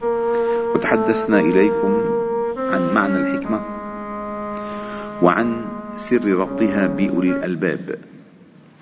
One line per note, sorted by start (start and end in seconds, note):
0.01 0.85 A#3
0.85 1.27 A3
1.30 2.55 A#3
2.55 2.97 C4
2.98 3.41 C#4
3.44 6.41 G#3
6.41 7.25 C#3
7.25 7.43 C#4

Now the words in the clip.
وتحدثنا إليكم عن معنى الحكمة وعن سر ربطها بأولي الألباب.